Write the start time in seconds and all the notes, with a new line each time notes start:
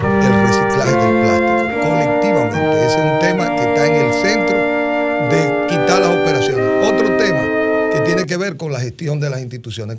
0.00 G3 G4 A#4 D5
0.83 A3 F4 C5 F5
1.70 A#3 D4 A#4
2.51 D#3 D#4 G5
3.36 A#3 D4 F5
5.26 G#4
5.69 B3 G4 G5
6.52 C4 D#4 D#5
7.39 A4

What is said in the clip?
el reciclaje del plástico, colectivamente. Ese es un tema que está en el centro de quitar las operaciones. Otro tema que tiene que ver con la gestión de las instituciones.